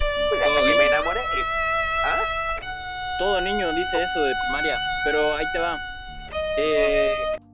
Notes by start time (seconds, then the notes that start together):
0.00 D5
1.02 E5
2.61 F#5
6.32 D#5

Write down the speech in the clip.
Pues hasta Todo que niño. me enamoré. ¿Ah? Todo niño dice eso de primaria, pero ahí te va. Eh,